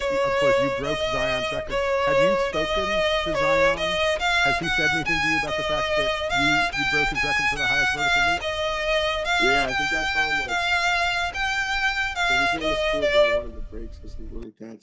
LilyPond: \new Staff \with { instrumentName = "violin" } { \time 4/4 \tempo 4 = 143 cis''2 dis''2 | cis''2 dis''2 | cis''4 dis''4 f''4 fis''4 | gis''4 dis''2 f''4 |
g''4 gis''4 fis''4 f''4 | dis''2 f''4 g''4~ | g''4 f''2 g''4~ | g''4 f''4 dis''4 d''4 | }